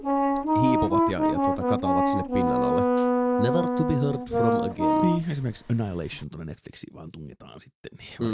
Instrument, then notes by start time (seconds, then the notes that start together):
saxophone
0.00 C#4
0.44 D#4
0.88 E4
1.15 D#4
1.33 C#4
1.57 B3
1.80 C#4
2.25 B3
4.27 A#3
4.76 D#4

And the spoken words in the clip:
hiipuvat ja, ja tota, katoavat sinne pinnan alle. Never to be heard from again. Niin, esimerkiksi Annihilation tuonne Netflixiin vaan tungetaan sitten, niin Mm.